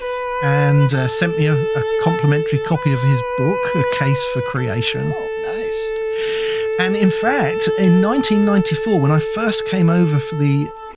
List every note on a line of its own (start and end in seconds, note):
0.00 0.91 B4
0.92 2.74 A4
2.74 4.55 B4
4.56 10.93 A4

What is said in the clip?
and uh, sent me a, a, complimentary copy of his book, A Case for Creation. Oh, nice. And in fact, in 1994, when I first came over for the